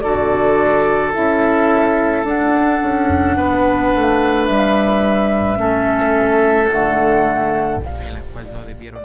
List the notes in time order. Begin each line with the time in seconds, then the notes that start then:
0.00 D3 F#4 A4 D5
1.13 C#4 E4 E5
2.24 D4 F#5
2.81 C#4
3.36 B3 B4
3.94 A3
4.45 G3 E5
5.56 A3 C#4 A4
6.69 D3 A3 F#5